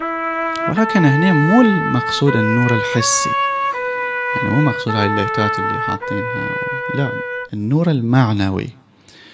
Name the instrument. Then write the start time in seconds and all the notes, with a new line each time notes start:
trumpet
0.00 E4
0.75 A4
2.25 B4
2.98 C#5
3.73 B4
4.87 A4
6.00 B4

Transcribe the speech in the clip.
ولكن هنا مو المقصود النور الحسي. يعني مو مقصود هاي الليتات اللي حاطينها لا النور المعنوي.